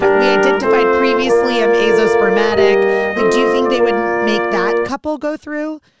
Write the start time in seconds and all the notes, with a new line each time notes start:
0.00 G3 D4 G4 A#4
0.62 A3 C4 F4 C5
1.24 A#3 D5
1.89 A3
2.50 G3 G4 D#5
3.14 A3 C4 F4
3.64 D5
3.77 A#3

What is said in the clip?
We've, we identified previously I'm azospermatic. Like, do you think they would make that couple go through